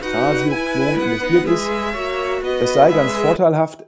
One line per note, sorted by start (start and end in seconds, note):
0.00 0.47 D#4
0.00 0.48 F#4
0.00 1.91 B4
0.00 0.49 F#5
0.47 0.95 E4
0.47 1.20 E4
0.47 0.97 G#5
0.96 1.44 B3
0.96 1.46 F#5
1.22 1.45 D#4
1.45 1.94 G#3
1.45 1.93 G#4
1.45 2.42 E5
1.91 2.41 A#3
1.91 2.89 F#4
1.91 2.39 C#5
2.41 2.89 B3
2.41 3.37 B4
2.41 2.88 D#5
2.88 3.37 G#3
2.88 3.37 G#4
2.88 3.36 E5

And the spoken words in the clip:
Trasio-Klon investiert ist, das sei ganz vorteilhaft,